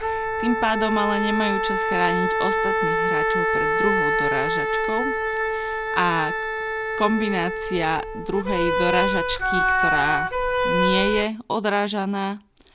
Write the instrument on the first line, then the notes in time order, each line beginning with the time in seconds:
oboe
0.00 A4
8.45 B4
9.39 F#4
10.31 B4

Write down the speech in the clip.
Tým pádom ale nemajú čas chrániť ostatných hráčov pred druhou dorážačkou a kombinácia druhej dorážačky, ktorá nie je odrážaná